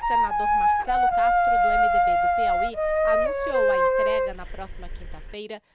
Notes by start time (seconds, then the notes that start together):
0.00 A#5
0.29 G#5
0.86 F#5
1.10 F5
2.73 D#5
3.25 C#5
3.52 C5